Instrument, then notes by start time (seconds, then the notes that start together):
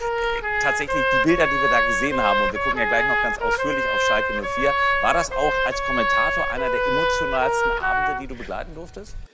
oboe
0.00 A#4
0.42 G#4
0.87 C5
1.26 C#5
2.10 C5
2.54 C#5
2.74 G#4
3.40 A#4
3.58 C5
4.42 C#5
5.30 C5
5.70 C#5
6.56 B4
7.40 A#4
7.81 F#4